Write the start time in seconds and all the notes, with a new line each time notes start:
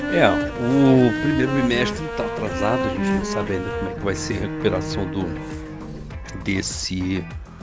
0.00 D4
0.48 A#3
0.98 D#4
1.45 C4
1.72 G#3
1.95 A#3
2.47 C4
2.96 G3
3.20 G#3
3.49 A#3
3.96 D#3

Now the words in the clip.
É, o primeiro bimestre está atrasado, a gente não sabe ainda como é que vai ser a recuperação do, desse,